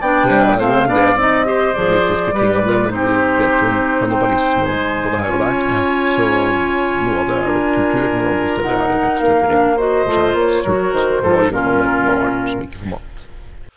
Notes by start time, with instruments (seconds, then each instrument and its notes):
0.00 bassoon B3, clarinet D4, oboe D5, flute G5
0.27 bassoon G3, oboe B4
0.58 bassoon A3, clarinet C4, oboe C5, flute F5
0.86 bassoon B3, clarinet D4, oboe D5
1.15 bassoon C4, clarinet D#4, flute D#5
1.45 clarinet G4, oboe C5
1.73 bassoon F3, clarinet G#4, flute D5
2.31 bassoon G3, clarinet G4, oboe B4
2.64 clarinet F4
2.88 bassoon C4, clarinet D#4, oboe G4, flute C5
4.08 oboe C5, flute G5
4.65 bassoon G#3, flute G#5
5.22 bassoon C#4, clarinet F4, oboe C#5
7.44 bassoon D4, oboe A#4
8.61 bassoon D#4, flute F#5
8.87 clarinet D#4
9.19 bassoon A#3, flute F5
9.46 clarinet D4
9.76 clarinet F#4, oboe C5, flute D#5
10.05 bassoon A3, clarinet F4
10.33 bassoon A#3, flute C#5
10.63 bassoon F#3, clarinet F#4, oboe A#4
10.92 bassoon D#3, flute C5
11.23 bassoon F3, clarinet F4, oboe A4
11.36 clarinet D#4
11.49 bassoon A#2, clarinet C#4, oboe F4, flute A#4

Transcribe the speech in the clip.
det er jo en del mytiske ting om det, men vi vet jo om kannibalisme både her og der. Ja. Så noe av det er vel kultur, men andre steder er det rett og slett ren og skjær sult. Og hva gjør man med et barn som ikke får mat?